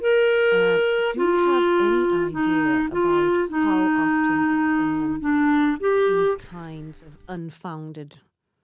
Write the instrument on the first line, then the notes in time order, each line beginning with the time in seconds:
clarinet
0.00 A#4
1.16 F4
2.31 D#4
2.91 F4
3.48 D#4
5.19 D4
5.80 G4